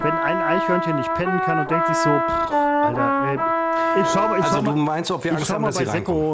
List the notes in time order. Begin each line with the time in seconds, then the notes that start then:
0.00 E4
1.24 F#4
1.70 E4
2.50 D4
2.95 C#4
3.36 E4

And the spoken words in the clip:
Wenn ein Eichhörnchen nicht pennen kann und denkt sich so, pff, Alter, ey, ich schau, ich also schau du mal, meinst, ob wir Angst haben, dass bei Seko